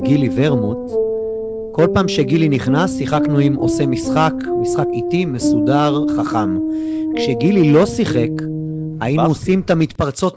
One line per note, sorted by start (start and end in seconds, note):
0.00 0.45 C4
0.46 0.89 B3
0.89 1.77 A3
1.77 2.65 G3
2.65 3.10 C4
3.11 3.55 D4
3.59 4.03 E4
4.04 4.45 C4
4.45 5.35 F4
5.40 6.27 D4
6.27 7.13 D#4
7.13 8.02 A#3
8.05 8.95 D#3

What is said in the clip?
גילי ורמוט, כל פעם שגילי נכנס, שיחקנו עם עושה משחק, משחק איטי, מסודר, חכם. כשגילי לא שיחק, היינו ברסקי. עושים את המתפרצות